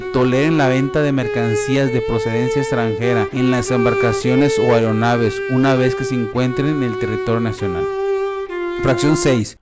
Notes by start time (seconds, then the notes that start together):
0.00 F#4
1.20 G#4
1.84 A4
3.01 G4
3.35 F#4
3.65 G4
4.23 A4
4.83 G4
6.36 F#4
7.59 G4
8.49 F4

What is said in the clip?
toleren la venta de mercancías de procedencia extranjera en las embarcaciones o aeronaves una vez que se encuentren en el territorio nacional. Fracción 6.